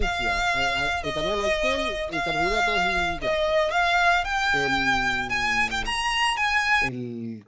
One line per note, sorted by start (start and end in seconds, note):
0.01 1.03 F5
1.03 2.09 D#5
2.12 3.18 F5
3.21 3.71 D#5
3.71 4.24 F5
4.24 5.29 G5
5.29 5.69 G#5
5.70 5.84 G5
5.86 6.36 A#5
6.36 6.89 G#5